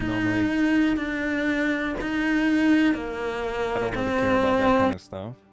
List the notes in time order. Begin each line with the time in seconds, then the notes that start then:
0.00 D#4
0.96 D4
2.00 D#4
2.94 A#3
3.94 C4